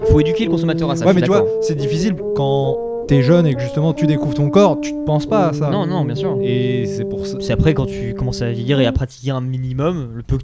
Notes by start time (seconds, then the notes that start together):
0.00 A3
0.43 E3
1.31 A3
1.77 G#3
1.97 F#3
2.18 G#3
2.63 A#3
3.09 B3
3.53 C#4
3.95 D4
5.28 D3
6.14 G3
8.73 C4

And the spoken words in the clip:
Il faut éduquer le consommateur à ça. ouais, mais tu vois, c'est difficile quand t'es jeune et que justement tu découvres ton corps, tu te penses pas à ça. Non, non, bien sûr. Et c'est pour ça. C'est après quand tu commences à vieillir et à pratiquer un minimum, le peu que